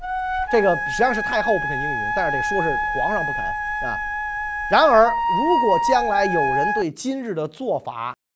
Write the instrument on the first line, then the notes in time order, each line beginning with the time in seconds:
flute
0.00 F#5
0.46 G#5
5.03 A#5
5.94 G#5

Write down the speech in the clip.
这个实际上是太后不肯应允，但是得说是皇上不肯啊。然而，如果将来有人对今日的做法